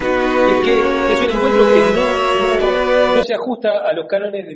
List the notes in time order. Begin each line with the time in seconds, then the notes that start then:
0.00 B3 D#4 F#4 B4
0.64 A#3 C#4 C#5
1.28 G#3 G#4 B4 E5
1.93 A#3 F#4 C#5
2.59 B3 B4 D5